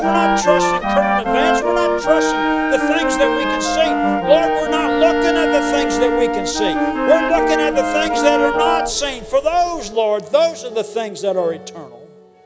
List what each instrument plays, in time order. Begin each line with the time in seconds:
0.00 bassoon G3, clarinet E4, oboe A#4, flute G5
0.41 bassoon F3, clarinet F4, oboe C5, flute A5
0.61 oboe D5
0.78 bassoon G3, clarinet A#3, oboe D#5, flute G5
1.01 oboe D5
1.22 bassoon A3, clarinet C4, oboe C5, flute F5
1.60 bassoon A#3, clarinet F4, oboe A#4, flute D5
2.02 bassoon D#3, clarinet D#4, flute G5
2.42 bassoon D#4
2.78 bassoon D4
3.00 bassoon C4, oboe C5
3.21 bassoon A#3
3.39 bassoon G#3, flute G#5
3.63 flute F5
3.81 clarinet D4, oboe A#4
4.02 bassoon G3
4.19 bassoon F3, clarinet D#4, flute G5
4.41 bassoon D#3
4.63 bassoon A#3, clarinet D4, flute F5
6.52 bassoon D#4, clarinet D#4, flute G5
6.73 bassoon D4
6.92 bassoon C4, oboe C5, flute G#5
7.30 bassoon A#3, oboe G4, flute G5
7.71 bassoon G#3, oboe C5, flute F5
8.09 bassoon A#3, clarinet D4, oboe A#4
8.52 bassoon D#3, clarinet A#3, flute G5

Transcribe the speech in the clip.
We're not trusting current events. We're not trusting the things that we can see. Lord, we're not looking at the things that we can see. We're looking at the things that are not seen. For those, Lord, those are the things that are eternal.